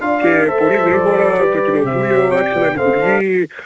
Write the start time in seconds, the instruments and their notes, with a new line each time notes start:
0.00 tuba D4, trombone F4, horn D5, trumpet F5
0.22 trombone G4
0.45 tuba A3, trombone A4, horn C5, trumpet E5
0.67 tuba G3
0.91 tuba F3, trumpet D5
1.37 tuba G3, trombone G4, horn B4
1.82 tuba C3, horn C5, trumpet E5
2.29 tuba C4, horn D5, trumpet G5
2.54 tuba B3
2.76 tuba A3, trombone C4, horn C5, trumpet F5
3.00 trombone D4